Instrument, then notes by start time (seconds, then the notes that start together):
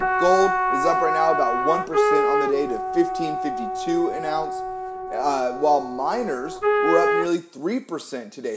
trombone
0.00 F#4
1.93 G#4
2.52 F#4
6.61 G#4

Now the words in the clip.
Gold is up right now about 1% on the day to 1552 an ounce, uh, while miners were up nearly 3% today.